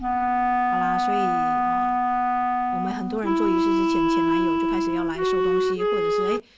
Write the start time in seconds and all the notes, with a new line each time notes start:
0.00 B3
3.23 E4
5.14 F#4
5.75 G#4